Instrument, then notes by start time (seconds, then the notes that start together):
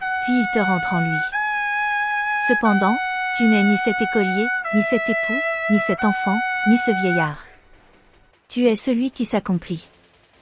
trumpet
0.00 F#5
1.31 G#5
2.64 F#5
4.63 E5
5.98 F#5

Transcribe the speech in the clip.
puis il te rentre en lui. Cependant, tu n'es ni cet écolier, ni cet époux, ni cet enfant, ni ce vieillard. Tu es celui qui s'accomplit.